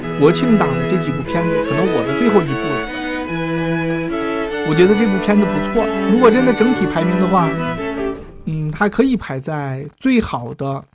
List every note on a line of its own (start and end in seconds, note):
0.00 1.24 E3
0.00 1.22 B3
0.00 1.24 G#4
0.00 1.25 E5
1.24 1.66 G#3
1.24 2.87 E4
1.24 1.65 B4
1.24 1.64 B4
1.64 1.85 A3
1.64 2.03 A4
1.64 1.84 C#5
1.85 2.06 B3
1.85 2.05 D#5
2.03 2.25 C#4
2.03 2.44 G#4
2.03 2.46 E5
2.25 2.45 B3
2.47 2.87 A3
2.47 2.87 C#5
2.47 3.27 F#5
2.87 3.28 B3
2.87 3.27 D#4
2.87 4.10 B4
3.27 4.08 E3
3.27 4.49 E4
3.27 4.08 G#5
4.08 4.49 C#4
4.08 4.92 A4
4.08 4.49 E5
4.49 5.72 D4
4.49 4.70 D4
4.49 5.31 F#5
4.73 4.90 C#4
4.90 5.10 B3
4.90 5.76 B4
5.10 5.31 A3
5.34 5.75 G3
5.34 6.14 E5
5.75 5.93 A3
5.75 6.15 C#4
5.75 6.37 A4
5.93 6.13 G3
6.14 6.34 F#3
6.14 7.34 D4
6.14 6.96 F#5
6.35 6.55 E3
6.35 6.57 G4
6.55 6.96 D3
6.55 6.75 A4
6.75 6.94 F#4
6.94 7.37 G3
6.94 7.35 B4
6.94 8.18 E5
7.34 7.77 E3
7.34 7.55 C#4
7.34 7.57 G4
7.56 7.77 B3
7.56 7.77 B4
7.77 8.21 A3
7.77 8.18 C#4
7.77 7.97 A4
7.97 8.18 G4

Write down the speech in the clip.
国庆档的这几部片子，可能我的最后一部了。我觉得这部片子不错。如果真的整体排名的话，嗯，它可以排在最好的。